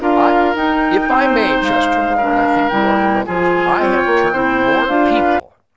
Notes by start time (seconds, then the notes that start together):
0.00 D4 F4 A#4 F5
0.54 D#4 G5
1.08 C4 C5
1.61 G#3 F5
2.17 D4 A#4
2.69 G3 E4 G5
3.25 F3 F4 G#4 G#5
3.78 C4 C#5 G5
4.06 A#3
4.32 C4 E4 C5
4.87 D4 F4 F5
5.13 B4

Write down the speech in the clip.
I, if I may, Chester Moore, and I think you already know this, I have turned more people